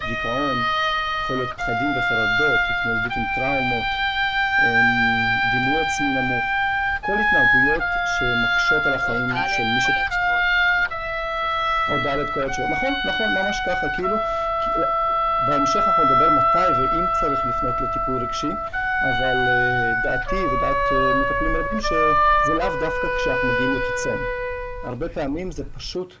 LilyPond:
\new Staff \with { instrumentName = "oboe" } { \time 4/4 \tempo 4 = 77 dis''2 f''2 | g''1~ | g''4 gis''4 f''2 | g''4 f''4 e''2 |
fis''2 e''2~ | e''1 | fis''2 cis''2 | d''4 b'2. | }